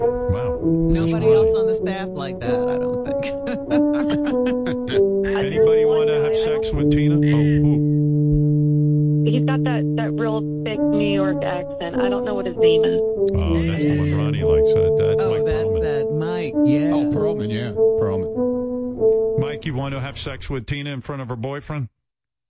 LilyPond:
\new Staff \with { instrumentName = "tuba" } { \time 4/4 \tempo 4 = 98 b4 e4 a4 fis4 | b4 cis'4 d'4 b4 | g4 a2 d4~ | d1~ |
d4. d'4 cis'4 b8~ | b8 a4 g8 e8 d4 a8~ | a2. d'4 | gis4 a4 b4 a4 | }